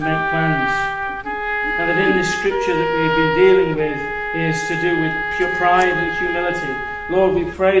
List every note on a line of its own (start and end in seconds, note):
0.00 1.23 G4
1.23 2.49 G#4
2.49 3.76 A#4
3.78 7.56 G#4